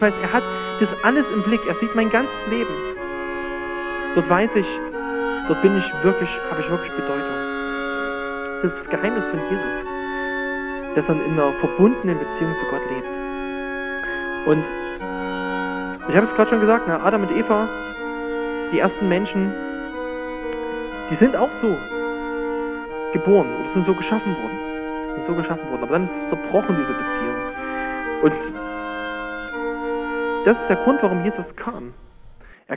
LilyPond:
<<
  \new Staff \with { instrumentName = "oboe" } { \time 4/4 \tempo 4 = 61 fis''4 dis''2 cis''4~ | cis''4 fis''2 f''4~ | f''4 fis''8 gis''8 a''4 gis''4~ | gis''16 a''4 gis''2 fis''8.~ |
fis''16 dis''4 f''2 fis''8.~ | fis''4~ fis''16 f''2 g''8.~ | g''4. f''8 g''2~ | g''4 f''2 g''4 | }
  \new Staff \with { instrumentName = "oboe" } { \time 4/4 cis''2 c''4 gis'4~ | gis'4 ais'8 c''8 cis''2~ | cis''4 a'8 b'8 cis''2~ | cis''2~ cis''8. b'8 ais'8.~ |
ais'16 fis'4 b'4 ais'4.~ ais'16~ | ais'16 b'2 ais'4.~ ais'16~ | ais'2. d''4 | g'4 c''4 ais'2 | }
  \new Staff \with { instrumentName = "clarinet" } { \time 4/4 a'4 gis'4. fis'8 f'4~ | f'8 dis'8 cis'4 ais'4 gis'4~ | gis'4 fis'2 f'4~ | f'16 fis'2 f'4 cis'8.~ |
cis'16 dis'2 d'4 dis'8.~ | dis'2~ dis'16 d'4 dis'8.~ | dis'2. d'4 | dis'2 d'4 ais4 | }
  \new Staff \with { instrumentName = "bassoon" } { \time 4/4 fis4 gis4 gis,4 cis4 | cis'8 b8 ais8 gis8 ais8 c'8 cis'4~ | cis'4 d'4 cis'4.~ cis'16 b16~ | b16 a8 b8 cis'4 cis4 fis8.~ |
fis16 b4 gis4 ais4 dis'8 cis'16~ | cis'16 b8 ais8 gis4 ais4 dis8.~ | dis4 dis'4. d'8 c'8 b8 | c'8 ais8 gis4 ais4 dis4 | }
>>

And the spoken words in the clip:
weiß, er hat das alles im Blick. Er sieht mein ganzes Leben. Dort weiß ich, dort bin ich wirklich, habe ich wirklich Bedeutung. Das ist das Geheimnis von Jesus, dass er in einer verbundenen Beziehung zu Gott lebt. Und ich habe es gerade schon gesagt, ne, Adam und Eva, die ersten Menschen, die sind auch so geboren oder sind so geschaffen worden. Sind so geschaffen worden. Aber dann ist das zerbrochen, diese Beziehung. Und das ist der Grund, warum Jesus kam. Er